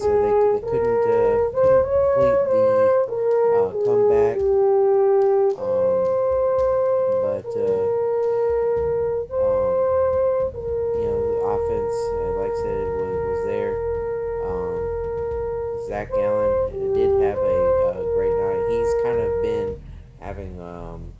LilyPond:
\new Staff \with { instrumentName = "horn" } { \time 4/4 \tempo 4 = 97 gis'4 ais'4. c''8 cis''4 | c''4 ais'4 gis'4 g'4~ | g'4 c''2. | ais'2. c''4~ |
c''4 ais'2.~ | ais'1~ | ais'2 c''4 g'4 | c''4 ais'2. | }